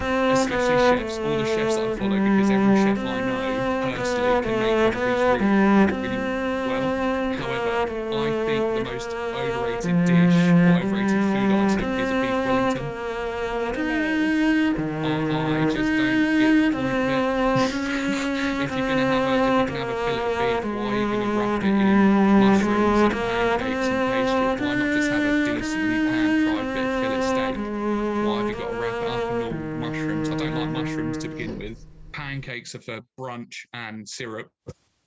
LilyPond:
\new Staff \with { instrumentName = "cello" } { \time 4/4 \tempo 4 = 61 c'8 b8 a4 g4 c'4 | b8 a8 b8 g8 c'4. ais8 | a4 ais4 f4 g4 | c'4 ais4 dis'4 dis4 |
dis'4 c'4 cis'4 c'4 | ais4 gis4 g4 gis8 ais8 | c'4 d'4 dis'4 c'4 | gis4 ais4 dis2 | }